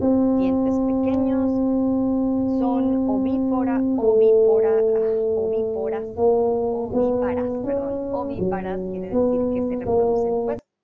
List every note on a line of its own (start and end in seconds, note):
0.00 4.00 C4
4.00 6.16 A3
6.16 6.89 A#3
6.92 7.63 B3
7.63 8.36 C#4
8.39 9.11 F#3
9.11 9.84 B3
9.85 10.59 A#3